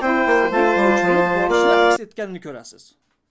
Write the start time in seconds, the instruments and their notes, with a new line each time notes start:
0.00 bassoon C4, saxophone E4, violin C5, clarinet G5
0.25 bassoon A#3
0.50 bassoon A3, saxophone F4, clarinet A5
0.75 bassoon G3
1.01 bassoon F3
1.47 bassoon A#3, violin D5, clarinet F5